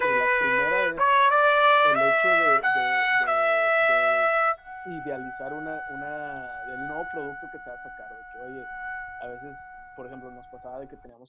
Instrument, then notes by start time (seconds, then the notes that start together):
trumpet
0.00 B4
0.98 C#5
1.30 D5
1.95 E5
2.62 F#5
3.26 E5
4.56 F#5